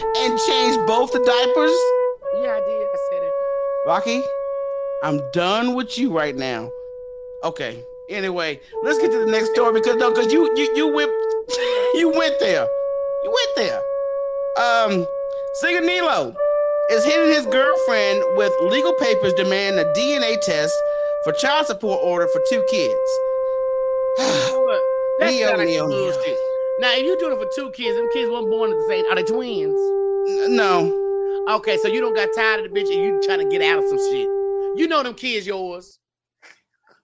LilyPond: \new Staff \with { instrumentName = "horn" } { \time 4/4 \tempo 4 = 55 a'4 b'4 cis''2~ | cis''4 b'2. | a'2~ a'8 b'8 cis''4~ | cis''2. d''4 |
c''2 d''2 | c''1~ | c''4. ais'8 a'4 g'4~ | g'4 a'4 g'2 | }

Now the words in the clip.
and change both the diapers? Yeah, I did. I said it. Rocky, I'm done with you right now. Okay. Anyway, let's get to the next story because no, because you you you went you went there. You went there. Um, singer NeYo is hitting his girlfriend with legal papers demanding a DNA test for child support order for two kids. You know what? That's NeYo, NeYo, NeYo. bullshit. Now, if you doing it for two kids, them kids weren't born at the same. Are they twins? N- no, Okay, so you don't got tired of the bitch and you trying to get out of some shit. You know them kids yours.